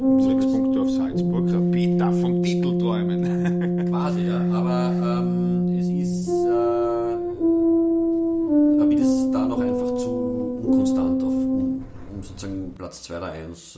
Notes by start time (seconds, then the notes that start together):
0.00 C4
1.13 F3
6.26 F4
7.39 E4
8.46 D4
8.99 C4
9.54 B3
10.66 C4